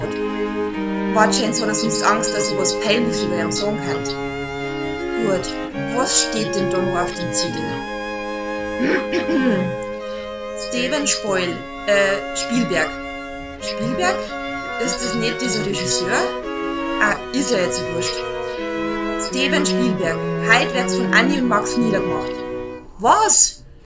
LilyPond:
<<
  \new Staff \with { instrumentName = "violin" } { \time 4/4 \tempo 4 = 84 gis'4 ais'4 c''2~ | c''4 f''2. | g''4 gis''2.~ | gis''2 dis''2 |
f''2. dis''4 | f''4 fis''4 dis''4 cis''4 | dis''2 e''4 dis''4 | cis''2 b'2 | }
  \new Staff \with { instrumentName = "violin" } { \time 4/4 dis'2 gis'2~ | gis'1 | cis''2 c''8 ais'8 c''4~ | c''1 |
cis''2. c''4 | cis''2 b'4 gis'8 ais'8 | b'1~ | b'4 ais'4 fis'2 | }
  \new Staff \with { instrumentName = "viola" } { \time 4/4 c'4 dis'2.~ | dis'4 cis'4. dis'8 f'8 dis'8 | cis'8 dis'8 f'4 dis'8 cis'8 dis'4~ | dis'2 gis'2~ |
gis'1~ | gis'4 fis'2 e'4 | fis'2 e'4 fis'4 | gis'4 fis'8 e'8 dis'2 | }
  \new Staff \with { instrumentName = "cello" } { \time 4/4 gis4 g4 gis2 | gis,4 cis2 cis'8 c'8 | ais4 gis2.~ | gis1 |
cis'2. gis4 | cis'8 b8 ais4 b4 cis'4 | b4 ais4 gis4 fis4 | e4 fis4 b,2 | }
>>